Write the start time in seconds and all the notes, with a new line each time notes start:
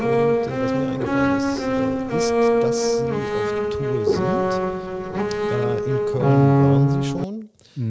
0.00 A#3
0.49 C4
1.05 C#4
1.57 C4
2.09 A#3
3.11 G#3
4.15 F#3
5.18 G#3
6.21 C#3